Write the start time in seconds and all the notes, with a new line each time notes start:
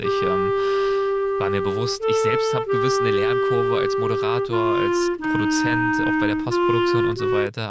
0.02 G4
1.99 A4
2.66 G4
4.49 F4
5.18 D#4
6.48 F4
7.16 F#4